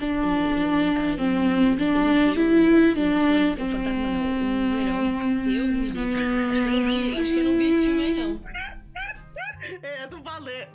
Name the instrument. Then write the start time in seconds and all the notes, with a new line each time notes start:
viola
0.00 D4
1.17 C4
1.78 D4
2.36 E4
2.96 D4
3.58 C4
5.95 B3
7.16 E4